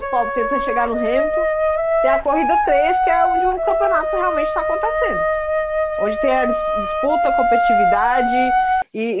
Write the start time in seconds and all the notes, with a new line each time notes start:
0.00 C#5
0.90 D#5
1.76 E5
2.26 G#5
2.66 F#5
3.56 E5
3.99 D#5
7.07 F5
7.96 F#5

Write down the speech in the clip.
pobres tentando chegar no Hamilton, tem a corrida 3, que é onde o campeonato realmente está acontecendo. Onde tem a disputa, a competitividade e,